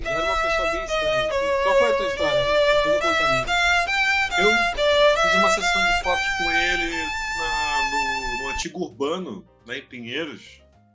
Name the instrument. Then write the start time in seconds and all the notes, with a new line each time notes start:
violin
0.04 E5
0.88 D#5
1.31 C#5
2.16 D5
3.01 E5
3.47 F5
3.86 G5
4.30 F5
4.77 D5
5.16 E5
5.59 F5
6.03 G5
6.91 A5